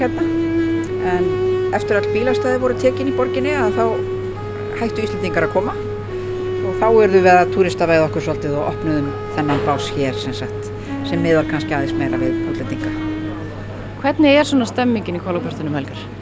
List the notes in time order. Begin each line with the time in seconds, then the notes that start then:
0.00 E4
0.86 F#4
1.74 G#4
2.60 F#4
4.35 G#4
6.08 F#4
7.83 G#4
10.87 C#4
11.30 D#4
11.75 E4
12.62 D#4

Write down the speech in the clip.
hérna en eftir all bílastæði voru tekin í borginni að þá hættu Íslendingar að koma og þá eruðu við að túristaveið okkur svolítið og opnuðum þennan bás hér sem sagt sem miðar kannski aðeins meira við útlendinga. Hvernig er svona stemmingin í kólaportunum helgar?